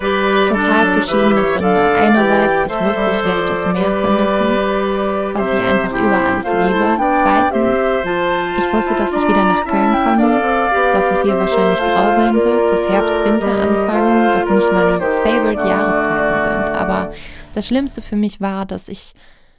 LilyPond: <<
  \new Staff \with { instrumentName = "flute" } { \time 4/4 \tempo 4 = 112 d''2 e''4 f''4 | g''4 e''4 d''2~ | d''2 e''4 c''4 | f''8 a''8 g''4 e''4 a''4~ |
a''4 ais''4 a''8 g''8 f''4~ | f''4 e''4 f''4 d''4~ | d''4 dis''4 f''4 d''4 | c''4 d''2. | }
  \new Staff \with { instrumentName = "oboe" } { \time 4/4 b'4 a'4 b'8 cis''8 d''4~ | d''4 c''2 b'4~ | b'2 c''4 g'4 | c''4 d''4 c''2~ |
c''4 d''4 e''4 d''4~ | d''4 c''2 ais'4~ | ais'2 c''4 ais'4 | g'4 fis'2. | }
  \new Staff \with { instrumentName = "clarinet" } { \time 4/4 g'4 d'4 g'4 a'4 | g'4 a'2 g'4~ | g'2. e'4 | f'8 e'8 d'4 g'4 f'4~ |
f'2 e'4 a'4 | g'2 f'2~ | f'4 g'4 f'2 | dis'4 a2. | }
  \new Staff \with { instrumentName = "bassoon" } { \time 4/4 g4. fis8 e4 d4 | e4 a8 g8 f4 g4~ | g2 c2 | a4 b4 c'4 f4 |
f'8 e'8 d'4 cis'4 d'8 c'8 | b4 c'8 ais8 a4 ais4 | a4 g4 a4 ais4 | dis4 d2. | }
>>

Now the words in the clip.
total verschiedene Gründe. Einerseits, ich wusste, ich werde das Meer vermissen, was ich einfach über alles liebe. Zweitens, ich wusste, dass ich wieder nach Köln komme, dass es hier wahrscheinlich grau sein wird, dass Herbst, Winter anfangen, was nicht meine favorite Jahreszeiten sind. Aber das Schlimmste für mich war, dass ich